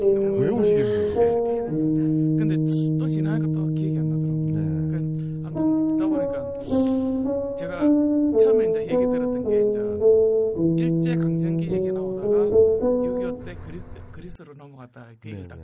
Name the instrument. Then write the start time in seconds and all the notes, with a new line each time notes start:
tuba
0.00 G3
0.56 G#3
1.15 A#3
1.67 D#3
5.55 D#4
6.10 C#4
6.69 C4
7.24 C#4
7.79 D4
8.32 A3
8.90 B3
9.44 G#3
9.99 A3
10.56 E3
11.69 F#3
12.22 G#3
12.51 A3
12.80 B3